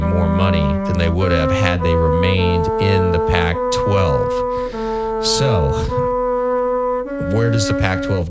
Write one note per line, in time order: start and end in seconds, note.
0.00 1.16 G3
1.19 1.78 C4
1.78 2.35 B3
2.35 3.51 A3
3.51 4.68 B3
4.72 5.87 A3
5.87 7.04 B3
7.04 8.22 C#4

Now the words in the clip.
more money than they would have had they remained in the Pac 12. So, where does the Pac 12